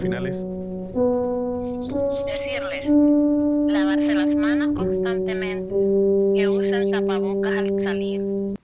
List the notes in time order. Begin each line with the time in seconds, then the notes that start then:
0.00 F#3
0.94 B3
1.90 C#4
2.84 D4
4.78 F#3
5.69 G3